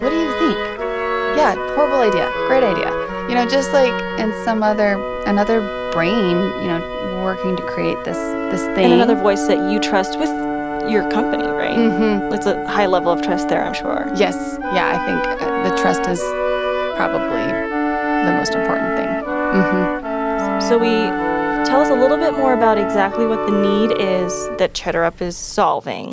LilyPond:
<<
  \new Staff \with { instrumentName = "flute" } { \time 4/4 \tempo 4 = 78 dis''4 e''4 dis''4 cis''4~ | cis''2 dis''2~ | dis''2~ dis''8 e''4 fis''8~ | fis''1~ |
fis''2. g''4 | fis''4 d''4 e''4 fis''4 | e''4 d''4 e''4 fis''4~ | fis''4 e''4 d''2 | }
  \new Staff \with { instrumentName = "oboe" } { \time 4/4 b'4 cis''4 b'2 | ais'2 b'2~ | b'2~ b'8 a'4.~ | a'1~ |
a'2. b'4 | cis''4 b'4. a'4.~ | a'4 fis'4 a'2~ | a'1 | }
  \new Staff \with { instrumentName = "clarinet" } { \time 4/4 gis'4 fis'2 gis'4 | fis'1~ | fis'2~ fis'8 e'4 d'8~ | d'1~ |
d'1 | cis'4 fis'4 e'4 d'4 | cis'4 d'4 cis'4 d'4~ | d'4. cis'8 fis'2 | }
  \new Staff \with { instrumentName = "bassoon" } { \time 4/4 gis4 ais4 b4 e4 | fis2 b,2~ | b,4. b4 cis'4 d'8~ | d'4. d2~ d8~ |
d4 d'4 cis'4 b4 | ais4 b4 cis'4 d'4 | a4 b4 a8 g8 fis8 e8 | d4 a,4 d2 | }
>>